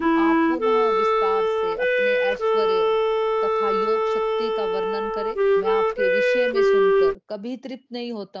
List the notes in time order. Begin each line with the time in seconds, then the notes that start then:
0.00 E4
0.58 A4
1.77 B4
2.39 A4
5.35 G4
5.63 A4
5.96 B4
6.53 G4